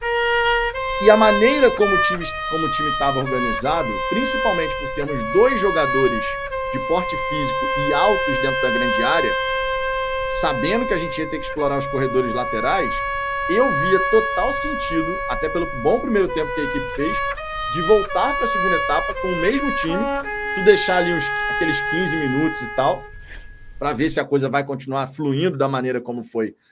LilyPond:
\new Staff \with { instrumentName = "oboe" } { \time 4/4 \tempo 4 = 83 ais'4 c''4. d''8 dis''4~ | dis''8 cis''8 c''2 cis''4~ | cis''4 c''2.~ | c''1 |
cis''1~ | cis''2~ cis''8 b'4 cis''8 | dis''4 cis''4. c''8 cis''8 cis'8 | gis'1 | }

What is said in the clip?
E a maneira como o time como o time estava organizado, principalmente por termos dois jogadores de porte físico e altos dentro da grande área, sabendo que a gente ia ter que explorar os corredores laterais, eu via total sentido, até pelo bom primeiro tempo que a equipe fez, de voltar para a segunda etapa com o mesmo time tu deixar ali uns, aqueles 15 minutos e tal, para ver se a coisa vai continuar fluindo da maneira como foi